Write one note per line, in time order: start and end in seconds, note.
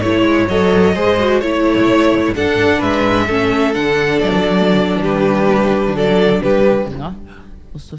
0.00 0.21 A3
0.00 0.49 E4
0.00 0.47 C#5
0.00 0.95 C#5
0.21 0.44 G#3
0.48 0.95 F#3
0.48 0.94 A4
0.48 1.40 D#5
0.94 1.42 G#3
0.94 1.17 G#4
0.94 1.41 C5
1.19 1.42 F#4
1.40 2.35 A3
1.40 2.35 E4
1.40 2.33 C#5
1.40 2.34 C#5
2.35 2.81 D4
2.35 3.28 D4
2.35 2.78 A4
2.35 2.81 F#5
2.78 3.28 G#3
2.78 3.25 B4
2.78 3.73 E5
3.26 3.75 A3
3.26 3.73 C#4
3.26 5.00 A4
3.73 4.22 D3
3.73 6.87 D4
3.73 4.19 F#5
4.19 5.01 F#3
4.19 5.00 D5
5.01 5.94 G3
5.01 5.95 G4
5.01 5.96 B4
5.94 6.41 F#3
5.94 6.42 A4
5.94 6.42 D5
6.42 6.91 G3
6.42 6.89 G4
6.42 6.89 B4